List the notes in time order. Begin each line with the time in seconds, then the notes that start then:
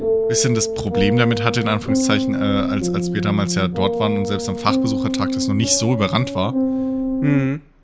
0.00 A3
0.90 A#3
1.86 C4
2.79 F3
3.74 A#3
4.67 C4
5.61 C#4
6.52 C4